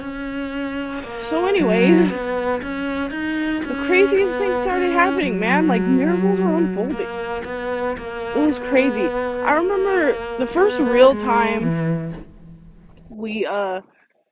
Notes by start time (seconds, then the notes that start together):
0.00 C#4
1.03 A#3
1.59 F#3
2.09 B3
2.62 C#4
3.10 D#4
3.65 C#4
4.17 B3
4.71 C#4
5.22 F#3
6.90 A#3
7.44 B3
7.97 A#3
8.49 B3
9.52 A#3
10.58 B3
11.11 G#3
11.60 E3